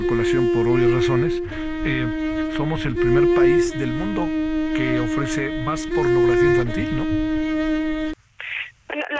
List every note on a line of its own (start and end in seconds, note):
0.00 1.48 F4
1.50 2.95 D#4
2.95 3.69 F4
3.69 5.90 D#4
5.90 6.64 F4
6.68 8.13 D#4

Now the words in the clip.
a colación por obvias razones. Eh, somos el primer país del mundo que ofrece más pornografía infantil, ¿no? Bueno,